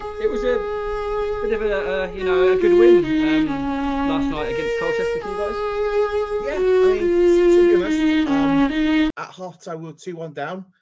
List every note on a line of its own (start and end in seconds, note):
0.00 2.17 G#4
2.18 2.60 F#4
2.60 3.03 F4
3.03 3.46 D#4
3.47 4.34 C#4
4.36 5.21 A#4
5.21 6.51 G#4
6.53 6.96 F#4
6.99 7.83 F4
7.83 8.26 D#4
8.26 8.69 C#4
8.69 9.10 D#4